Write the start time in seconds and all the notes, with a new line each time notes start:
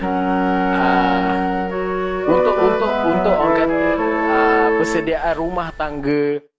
0.00 F#3 C#4 A#4 F#5
1.68 F#4 C#5
2.23 B3 B4 D5
2.56 A3
2.79 G#3 B3 E5
3.11 F#3
3.38 E3 E4 A4
3.67 G#4 D5
3.96 A3 A4 C#5